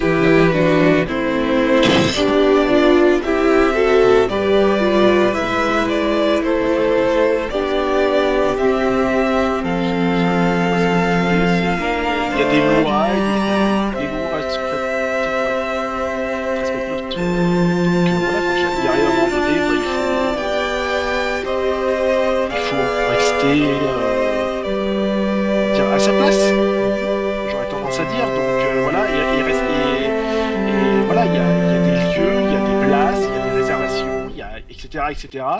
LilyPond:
<<
  \new Staff \with { instrumentName = "violin" } { \time 4/4 \tempo 4 = 56 b'4 c''4 d''4 e''4 | d''4 e''8 d''8 c''4 d''4 | e''4 f''2. | ais''4 e''2. |
a''2. g''4 | dis''4 f''4 dis''4 d''4~ | d''2 e''2~ | e''4 d''2 e''4 | }
  \new Staff \with { instrumentName = "violin" } { \time 4/4 g'8 fis'8 e'4 d'4 g'8 a'8 | b'2 a'4 g'4~ | g'4 a'2 ais'8 c''8 | d''4 c''2.~ |
c''2 d''2 | c''4 d''4 c''4 b'4~ | b'2 c''4 g'4 | a'2 g'2 | }
  \new Staff \with { instrumentName = "viola" } { \time 4/4 e'8 d'8 c'4 g'8 f'8 e'8 fis'8 | g'8 f'8 e'2 d'4 | c'2. d'4 | g'1 |
f'2. g'4~ | g'4 gis'4 g'2~ | g'2. c'4~ | c'2 b4 g4 | }
  \new Staff \with { instrumentName = "cello" } { \time 4/4 e4 a4 b4 c'4 | g4 gis4 a4 b4 | c'4 f2 ais8 a8 | g4 c'2. |
f4 f'8 e'8 d'8 c'8 b4 | c'4 b4 c'4 g4~ | g2 c4 c'8 b8 | a8 g8 f4 g4 c4 | }
>>